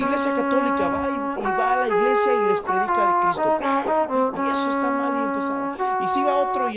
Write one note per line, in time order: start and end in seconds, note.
0.00 1.40 C#4
1.44 1.89 F#4
1.89 2.61 G#4
2.66 2.88 F#4
2.88 3.36 F4
3.37 3.61 D#4
3.61 3.85 C#4
3.87 4.08 D#4
4.08 4.32 C4
4.35 5.78 C#4
5.78 6.73 F#4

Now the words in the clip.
iglesia católica, va y, va a la iglesia y les predica de Cristo. Y eso está mal y empezaba. Y si iba otro y